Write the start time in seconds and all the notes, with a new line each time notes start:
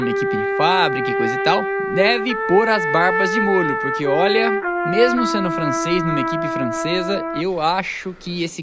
0.00 G4
2.29 A4
4.04 G4
4.63 F4
5.16 E4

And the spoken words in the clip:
uma equipe de fábrica e coisa e tal, deve pôr as barbas de molho, porque olha, mesmo sendo francês numa equipe francesa, eu acho que esse